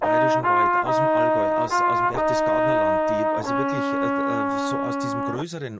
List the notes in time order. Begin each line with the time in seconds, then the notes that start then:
0.02 D#4
0.43 F4
0.86 D#4
1.70 F4
2.16 D#4
3.44 C#4